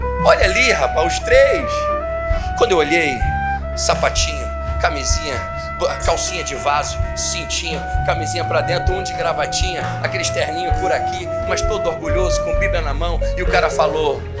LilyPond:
\new Staff \with { instrumentName = "flute" } { \time 4/4 \tempo 4 = 150 b'4 e''4 fis''4 e''4 | d''4 e''4 fis''2 | g''4 e''2.~ | e''1~ |
e''2. fis''4~ | fis''1~ | fis''4 e''4 fis''2 | e''2 d''2 | }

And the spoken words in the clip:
Olha ali, rapaz, os três. Quando eu olhei, sapatinho, camisinha, calcinha de vaso, cintinho, camisinha para dentro, um de gravatinha, aquele terninho por aqui, mas todo orgulhoso, com Bíblia na mão. E o cara falou: